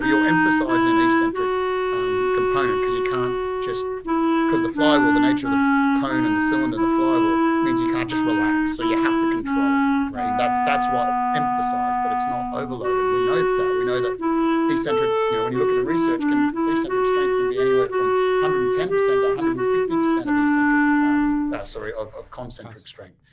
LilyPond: \new Staff \with { instrumentName = "clarinet" } { \time 4/4 \tempo 4 = 89 dis'4 e'4 fis'2~ | fis'2 e'4 d'4 | cis'4 dis'4 e'2 | dis'4 e'4 cis'4 b4~ |
b2. fis'4~ | fis'4 e'4 a'4 fis'8 e'8 | d'8 e'8 fis'4 g'8 fis'4. | g'8. e'16 fis'8 e'8 d'2 | }